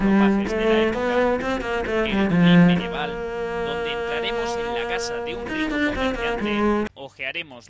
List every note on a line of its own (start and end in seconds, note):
0.00 0.45 G3
0.48 0.93 A3
0.93 1.40 B3
1.41 1.60 C4
1.60 1.84 A#3
1.86 2.09 A3
2.11 2.30 G3
2.30 2.76 F3
2.79 5.46 A#3
5.48 5.70 D#4
5.70 5.93 D4
5.95 6.15 C4
6.15 6.38 A#3
6.40 6.86 G#3